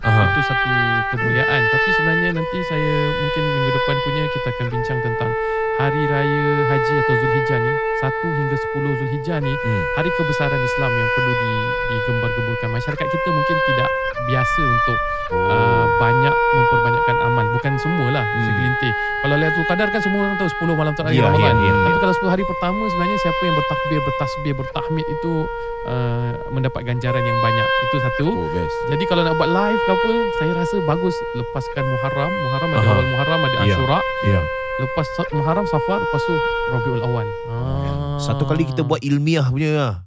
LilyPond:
\new Staff \with { instrumentName = "oboe" } { \time 4/4 \tempo 4 = 51 g'4 a'4 b'2 | a'1 | b'2. c''4 | d''4 ais'2 gis'4~ |
gis'2 ais'4 c''4~ | c''4 ais'2 c''4 | ais'2. c''4~ | c''2 ais'2 | }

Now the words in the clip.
Aha. Itu satu kemuliaan Tapi sebenarnya nanti saya Mungkin minggu depan punya Kita akan bincang tentang Hari Raya Haji atau Zulhijjah ni 1 hingga 10 Zulhijjah ni Hmm. hari kebesaran Islam yang perlu di digembar-gemburkan masyarakat kita mungkin tidak biasa untuk Oh. uh, banyak memperbanyakkan amal bukan semualah Hmm. segelintir kalau Lailatul Qadar kan semua orang tahu 10 malam terakhir Ya, Ramadan ya, ya, tapi kalau 10 hari pertama sebenarnya siapa yang bertakbir bertasbih bertahmid itu uh, mendapat ganjaran yang banyak itu satu Oh, best. jadi kalau nak buat live ke apa saya rasa bagus lepaskan Muharram Muharram ada Aha. awal Muharram ada Ya. Ashura Ya. Lepas Muharram Safar lepas tu Rabiul Awal ah. Satu kali kita buat ilmiah punya lah.